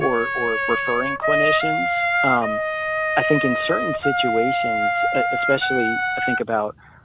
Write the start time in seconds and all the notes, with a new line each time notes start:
0.00 C#5
1.21 D#5
1.59 F5
2.41 D#5
4.02 F5
5.60 F#5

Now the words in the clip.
or or referring clinicians. Um, I think in certain situations, especially, I think about